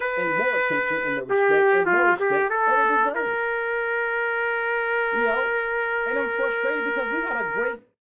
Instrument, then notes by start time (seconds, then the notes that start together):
trumpet
0.00 B4
1.29 G4
1.85 F4
2.19 G4
2.49 A4
3.14 A#4